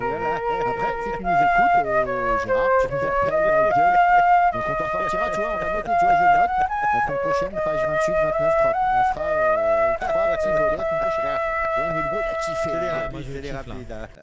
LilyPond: \new Staff \with { instrumentName = "flute" } { \time 4/4 \tempo 4 = 146 ais'2. f''4~ | f''8 dis''8 cis''4 c''4 cis''4 | dis''4 f''2 dis''4~ | dis''2~ dis''16 f''4. fis''16~ |
fis''16 gis''4 cis''4 dis''4.~ dis''16~ | dis''16 e''4 fis''4 dis''4 e''8.~ | e''16 fis''16 e''8. dis''4 e''4.~ e''16~ | e''1 | }